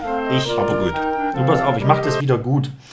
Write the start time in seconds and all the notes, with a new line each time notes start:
0.00 A3 C4 C5 F5
0.23 D#5
0.43 A#3 F4 A#4 D5
0.89 D#3 D#4 G5
1.15 D4
1.32 F3 C4 A4 F5
1.78 G3 G4 A#4 D#5
2.00 A3 C5